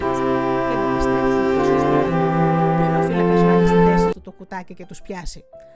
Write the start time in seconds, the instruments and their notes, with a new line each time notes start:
0.00 cello C3 C4, saxophone E4, violin G4
1.54 cello D3, saxophone F4
2.07 cello E3, saxophone G4
3.09 cello F3, saxophone F4, violin A4
3.61 saxophone A4